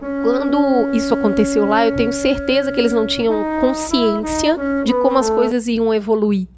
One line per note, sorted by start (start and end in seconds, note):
0.00 3.26 C#4
3.28 3.90 D#4
3.90 4.22 E4
4.22 4.54 D#4
4.55 4.86 C#4
4.86 5.18 B3
5.18 5.51 A3